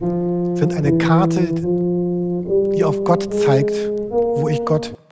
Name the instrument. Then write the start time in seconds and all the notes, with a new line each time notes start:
tuba
0.00 F3
0.83 E3
1.62 F3
2.48 G3
3.29 G#3
4.10 A#3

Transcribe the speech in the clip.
sind eine Karte, die auf Gott zeigt, wo ich Gott